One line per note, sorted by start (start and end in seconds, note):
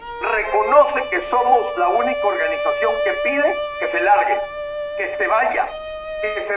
0.00 0.41 A#4
0.43 0.80 C5
0.80 5.66 D5
5.68 6.49 D#5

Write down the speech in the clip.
reconoce que somos la única organización que pide que se largue, que se vaya, que se